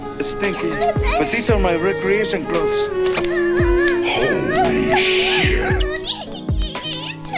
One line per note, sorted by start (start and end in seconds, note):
0.02 1.46 G#4
1.46 2.42 A#4
2.44 2.91 G#4
2.91 3.15 F#4
3.17 4.12 F4
4.12 6.05 F#4